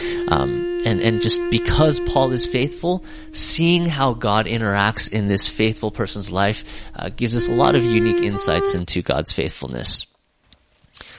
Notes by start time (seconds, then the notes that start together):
0.00 F4
2.77 D#4
7.37 F4
8.32 G4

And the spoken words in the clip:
Um, and, and just because Paul is faithful, seeing how God interacts in this faithful person's life uh, gives us a lot of unique insights into God's faithfulness.